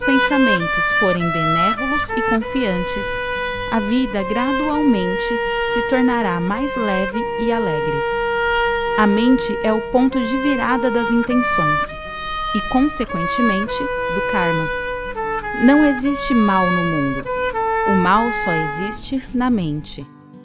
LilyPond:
\new Staff \with { instrumentName = "oboe" } { \time 4/4 \tempo 4 = 101 b'8 c''8 d''4 e''4 d''8 a'8 | b'2. c''4 | ais'2. c''4 | ais'1~ |
ais'4 c''4 ais'4 d''4 | dis''2 cis''4 b'4~ | b'4. a'8 gis'4 cis''4~ | cis''4 b'8 a'4 gis'4. | }